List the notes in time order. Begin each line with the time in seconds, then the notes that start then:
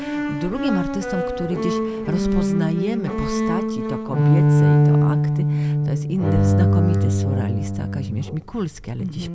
0.00 D4
0.53 C#4
1.00 B3
1.56 A3
2.04 G3
3.09 A3
4.13 D3
6.19 G2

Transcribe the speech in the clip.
Drugim artystą, który gdzieś rozpoznajemy postaci, to kobiece i to akty, to jest inny znakomity surrealista, Kazimierz Mikulski, ale dziś mhm.